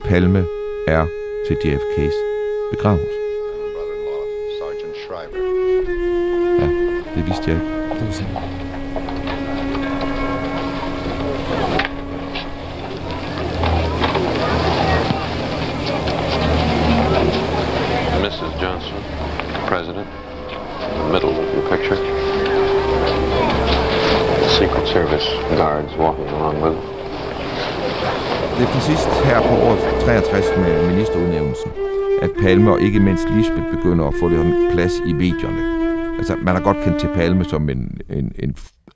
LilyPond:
\new Staff \with { instrumentName = "viola" } { \time 4/4 \tempo 4 = 51 gis'1~ | gis'8 fis'8 f'4 dis'4 cis'4~ | cis'2. d'4~ | d'1~ |
d'2 g'2 | a'2 g'2~ | g'4 a'2 g'8 f'8 | e'4 f'4 e'4 d'4 | }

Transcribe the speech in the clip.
Palme er til JFK's begravelse. Sergeant Shriver. Ja, det vidste jeg ikke. Det vidste jeg Mrs. Johnson, President, middle of your picture. The Secret Service guards walking along with. Det er til sidst her på året 63 med ministerudnævnelsen, at Palme og ikke mindst Lisbeth begynder at få lidt plads i medierne. Altså, man har godt kendt til Palme som en, en, en,